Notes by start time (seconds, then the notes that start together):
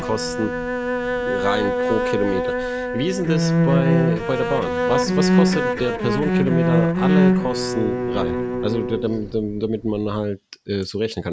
0.00 B3
3.26 E3
4.17 A#3
4.62 B3
5.06 F#3
5.54 B3
5.78 A#3
5.99 G#3
6.23 F#3
6.49 E3
6.94 F#3
7.39 B2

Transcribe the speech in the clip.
Kosten rein pro Kilometer. Wie ist denn das bei, bei der Bahn? Was, was kostet der Personenkilometer alle Kosten rein? Also damit, damit man halt äh, so rechnen kann.